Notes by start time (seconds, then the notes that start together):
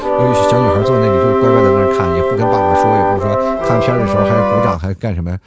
0.00 B3 D4 G4 D5
0.79 C4 E5
2.37 B3 D4 G5
3.18 C4 E5
3.56 E3 G4 C5
3.96 G3 B4 D5
4.36 F4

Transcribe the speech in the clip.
有小女孩坐在那里就乖乖的在那看，也不跟爸爸说，也不是说看片的时候还鼓掌还干什么，